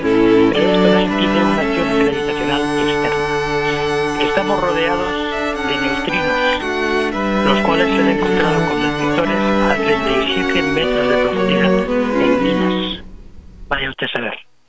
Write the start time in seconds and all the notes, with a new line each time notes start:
0.00 A2 C#4 E4 A4
0.52 F#3 D4 A4 D5
1.08 G3 B4 E5
1.58 A3 C#4 A4
2.11 D3 D4 F#5
5.02 D4
5.31 E5
5.54 C#4 F#5
6.06 B3 B4 G5
6.59 A3 F#4 F#5
7.11 G3 B4 E5
7.63 A3 C#4 A4
7.90 G3
8.16 F#3 D4 F#5
8.44 E3
8.69 D3
8.99 B4
9.10 C#5
9.23 G3 B4 E5
9.73 A3 C#4 A4
10.04 G4
10.27 A#3 F#4 F#5
10.81 B3 D5
11.31 F#3 A#3 C#5
11.85 G#3 B3 B4
12.12 C#4 F4
12.38 F#3 D#4 F#4